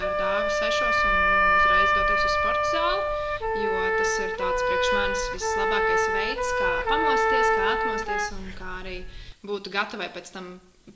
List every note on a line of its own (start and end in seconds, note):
0.00 3.40 D5
3.40 4.38 A4
4.38 5.35 B4
5.40 6.36 A4
6.36 6.85 B4
6.85 8.06 A4
8.06 8.30 G#4